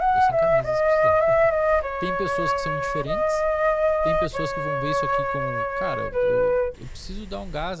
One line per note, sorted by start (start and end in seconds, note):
0.00 0.31 F#5
0.31 0.62 E5
0.63 1.20 D#5
1.20 1.50 E5
1.50 1.81 D#5
1.82 3.04 C#5
3.05 4.28 D#5
4.32 6.12 C#5
6.12 6.73 B4